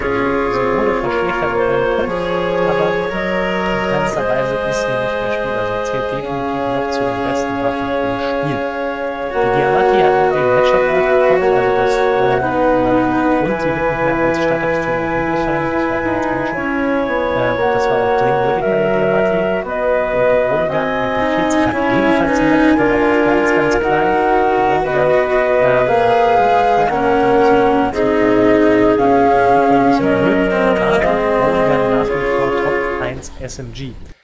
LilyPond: <<
  \new Staff \with { instrumentName = "flute" } { \time 4/4 \tempo 4 = 58 cis''2. dis''4~ | dis''2 f''2~ | f''4 fis''4 dis''8 e''8 fis''4~ | fis''4 gis''2.~ |
gis''4 fis''4 e''4 dis''4 | gis''2. fis''4 | dis''4 f''4 fis''4 dis''4 | f''4 dis''2 cis''4 | }
  \new Staff \with { instrumentName = "clarinet" } { \time 4/4 gis'4 ais'8 c''8 cis''2 | c''2 cis''2~ | cis''2 b'4 cis''4 | b'1 |
cis''2 ais'4 b'4 | dis''4 cis''8 b'8 ais'2 | b'2 ais'4 gis'4~ | gis'4 ais'4 gis'2 | }
  \new Staff \with { instrumentName = "cello" } { \time 4/4 f'2 gis'4 ais'4 | gis'1~ | gis'4 fis'2. | dis'4 e'2.~ |
e'4 fis'2.~ | fis'8 dis'8 e'8 dis'8 f'4 fis'4~ | fis'4 gis'4 cis'4 dis'4 | cis'4. c'16 ais16 c'4 f'4 | }
  \new Staff \with { instrumentName = "bassoon" } { \time 4/4 cis'8 c'8 ais4 f4 fis4 | gis2 cis'2~ | cis'4 ais4 b4 ais4 | b4 e2 e'8 dis'8 |
cis'8 b8 ais4 fis4 b4 | c'4 cis'4 d'4 dis'4 | b4 ais8 gis8 ais4 c'4 | cis'4 fis4 gis4 cis4 | }
>>